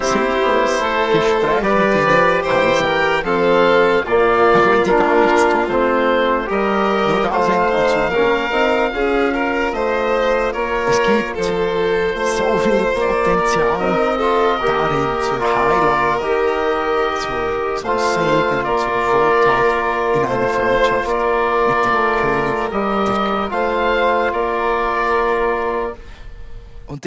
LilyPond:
<<
  \new Staff \with { instrumentName = "oboe" } { \time 4/4 \tempo 4 = 74 c''2 d''4 g''4 | f''4 d''4 ais'4 c''4 | dis''4 f''2. | dis''4 cis''4 c''2 |
d''4 dis''2 d''4 | dis''2 f''4 d''4~ | d''4 c''4 d''2 | dis''4 f''4 d''2 | }
  \new Staff \with { instrumentName = "violin" } { \time 4/4 g'4 a'4 b'4 c''8 ais'8 | a'4 f'2. | ais'4 c''4 ais'4 gis'8 ais'8 | c''4 ais'4 a'4 c''4~ |
c''8 ais'4 a'8 ais'2~ | ais'2 c''4 ais'4~ | ais'4 c''4 ais'2~ | ais'4 c''4 ais'2 | }
  \new Staff \with { instrumentName = "trombone" } { \time 4/4 e'4.~ e'16 f'16 g'2 | c'4 ais4 d'4 c'4 | g'4 f'8 dis'8 cis'8 dis'8 f'4~ | f'1~ |
f'4 dis'8 f'8 g'4 f'4 | g'2 f'2~ | f'1 | g'4 f'2. | }
  \new Staff \with { instrumentName = "bassoon" } { \time 4/4 c'8 b8 a4 g8 f8 e4 | f4 ais,4 ais4 a4 | g4 a4 ais8 c'8 cis'4 | a4 ais4 f4 a4 |
ais4 c'4 ais2 | dis2 a4 ais4~ | ais4 a4 ais4 a4 | g4 a4 ais2 | }
>>